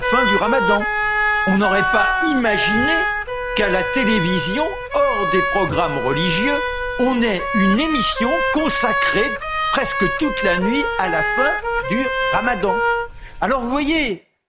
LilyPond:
\new Staff \with { instrumentName = "oboe" } { \time 4/4 \tempo 4 = 147 b'4 ais'4 gis'2 | fis'2 gis'2 | b'1 | cis''2 b'2~ |
b'2 cis''4 dis''4 | c''4 cis''2 dis''4 | cis''4 c''4 ais'4 gis'4~ | gis'8 ais'8 c''2 ais'4 | }